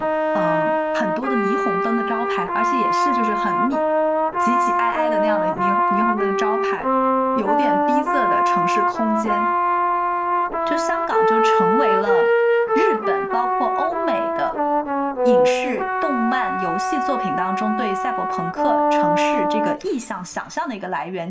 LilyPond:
\new Staff \with { instrumentName = "trombone" } { \time 4/4 \tempo 4 = 97 dis'2 g'2 | f'2 dis'4 f'4 | dis'4 f'4 g'4 c'4 | d'4 f'4. e'8 f'4~ |
f'4 e'4 a'4. ais'8~ | ais'8 a'8 g'8 fis'4 e'4 d'8 | cis'8 b4 fis'2~ fis'8~ | fis'2 d'2 | }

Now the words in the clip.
嗯，很多的霓虹灯的招牌，而且也是就是很密、挤挤挨挨的那样的霓霓虹灯的招牌，有点逼仄的城市空间，就香港就成为了日本包括欧美的影视、动漫、游戏作品当中对赛博朋克城市这个意象想象的一个来源。